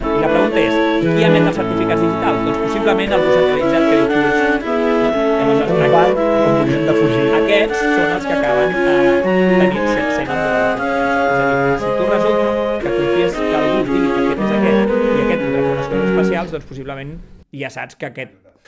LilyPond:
<<
  \new Staff \with { instrumentName = "clarinet" } { \time 4/4 \tempo 4 = 117 a'8 b'8 cis''4 b'4 a'4~ | a'2 d''4 e''4 | fis''4 e''2 d''4 | e''4 cis''2 fis''4 |
gis''2 ais''4 gis''4 | fis''4 f''2 dis''4~ | dis''4 cis''4 dis''4 gis'4 | dis''8 cis''8 b'2 ais'4 | }
  \new Staff \with { instrumentName = "horn" } { \time 4/4 e'4 a'4 gis'4 e'4~ | e'2 b'4. a'8~ | a'4 gis'4 a'4 b'4~ | b'4 a'2. |
d''4 cis''2 c''8 d''8 | dis''4 cis''2 c''4~ | c''4 ais'4 gis'8 fis'8 f'4 | ais'2 gis'4 fis'4 | }
  \new Staff \with { instrumentName = "viola" } { \time 4/4 cis'8 d'8 e'4. d'8 cis'4~ | cis'2 fis'4 e'4 | d'8 cis'8 b4 cis'4 fis'4 | e'2. d'4 |
cis'8 fis'8 f'4 fis'8 f'8 dis'4 | gis'1~ | gis'4 f'4 dis'4 cis'4 | ais4 b4 cis'2 | }
  \new Staff \with { instrumentName = "cello" } { \time 4/4 a2 e4 a,4~ | a,4 a4 b4 cis'4 | d'4 e'4 a2 | gis4 a2 d'4 |
cis'8 b8 cis'4 fis4 gis8 ais8 | c'4 cis'4 cis4 gis4~ | gis4 ais4 c'4 cis'4 | g4 gis4 cis4 fis4 | }
>>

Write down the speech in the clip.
I la pregunta és, i qui emet els certificats digitals? Doncs possiblement algú centralitzat que diu tu ets tu. No? Aleshores, Un banc on volíem de fugir. aquests són els que acaben eh, tenir, se- sent el model de confiança. És a dir, si tu resulta que confies que algú digui que aquest és aquest i aquest podrà fer unes coses especials, doncs possiblement ja saps que aquest...